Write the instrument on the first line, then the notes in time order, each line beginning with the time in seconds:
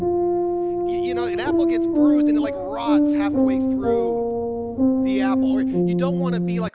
tuba
0.00 F4
1.46 E4
1.92 D4
2.39 C#4
2.84 D4
3.33 C4
3.83 A#3
4.77 C4
5.72 F3